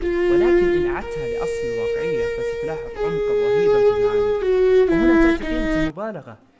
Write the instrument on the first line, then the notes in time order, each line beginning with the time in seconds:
viola
0.01 F4
1.01 A#4
2.95 G#4
4.42 F#4
4.88 E4
5.42 D#4